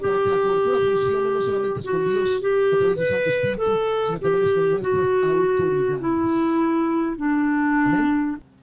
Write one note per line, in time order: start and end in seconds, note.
0.00 1.80 G4
1.83 2.40 F#4
2.40 2.96 G4
2.96 3.56 B4
3.57 4.17 A4
4.21 4.81 G4
4.81 5.99 F#4
5.99 7.17 E4
7.17 8.37 D4